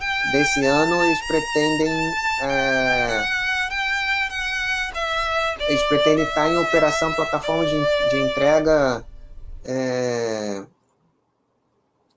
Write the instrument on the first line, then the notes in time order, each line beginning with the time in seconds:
violin
0.00 G5
0.62 A5
1.21 A#5
1.85 A5
2.49 G5
3.08 F#5
3.70 G5
4.29 F#5
4.94 E5
5.59 D5
6.17 E5
7.42 D5